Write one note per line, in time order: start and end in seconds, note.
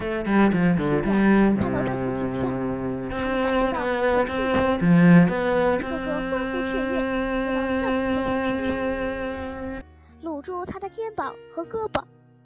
0.00 0.25 A3
0.25 0.51 G3
0.52 0.77 F3
0.77 1.03 D3
1.04 1.55 G3
1.55 3.10 C3
3.10 3.75 C4
3.75 4.26 B3
4.27 4.79 C4
4.80 5.28 F3
5.28 5.80 B3
5.82 9.81 C4